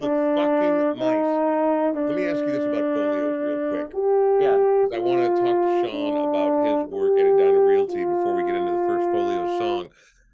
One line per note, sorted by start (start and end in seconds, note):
0.01 0.97 D4
0.97 1.94 D#4
1.94 3.91 D4
3.93 4.91 G4
4.91 5.90 F4
5.92 6.90 D4
6.91 7.87 G4
7.87 9.84 F4